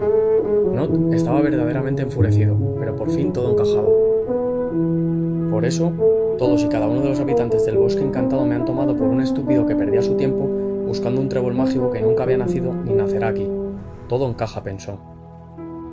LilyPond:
\new Staff \with { instrumentName = "tuba" } { \time 4/4 \tempo 4 = 140 a4 gis8 fis8 e4 dis4 | cis4 gis,4 cis4 e8 fis8 | gis4 a4 b4 e4~ | e2 a4 d'4~ |
d'4 ais8 a8 g4 c'8 d'8 | e'8 d'8 c'4 d'4 g4~ | g2. c'8 b8 | a8 g8 f4 g2 | }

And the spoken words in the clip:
Not estaba verdaderamente enfurecido, pero por fin todo encajaba. Por eso, todos y cada uno de los habitantes del bosque encantado me han tomado por un estúpido que perdía su tiempo buscando un trébol mágico que nunca había nacido ni nacerá aquí. Todo encaja, pensó.